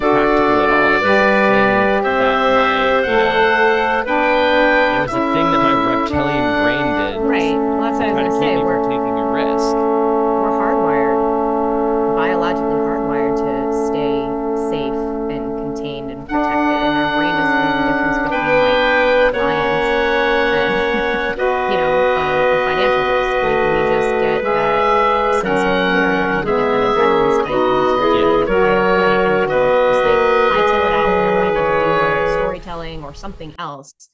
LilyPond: <<
  \new Staff \with { instrumentName = "oboe" } { \time 4/4 \tempo 4 = 59 d''2 e''4 fis''4 | g''4 e''4 fis''4 e''4~ | e''1~ | e''1 |
fis''2 g''4 fis''4~ | fis''4 dis''2. | e''4 fis''4 e''4 dis''4 | cis''4 dis''2 cis''4 | }
  \new Staff \with { instrumentName = "clarinet" } { \time 4/4 a'4 b'4 c''2 | b'4 a'2.~ | a'1~ | a'1~ |
a'2 b'4 cis''4~ | cis''4 b'2.~ | b'4 ais'4 gis'4 fis'8 gis'8 | ais'4 b'2. | }
  \new Staff \with { instrumentName = "saxophone" } { \time 4/4 fis'4 g'2 a'4 | d'4 e'4 d'4 cis'4~ | cis'1~ | cis'1 |
d'2. cis'4~ | cis'4 fis'2. | gis'4 cis'4 b8 cis'8 dis'8 e'8 | fis'2 gis'2 | }
  \new Staff \with { instrumentName = "bassoon" } { \time 4/4 d'4 g4 c'4 a4 | b4 cis'4 d'4 a4~ | a1~ | a1 |
d'4 cis'4 b4 ais4~ | ais4 b2 a4 | gis4 fis4 gis8 ais8 b4 | fis4 b8 ais8 gis8 fis8 e4 | }
>>